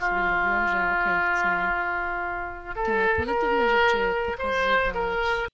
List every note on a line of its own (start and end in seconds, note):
0.00 2.75 F4
2.75 3.26 A4
3.26 4.36 A#4
4.38 4.93 C5
4.94 5.48 A#4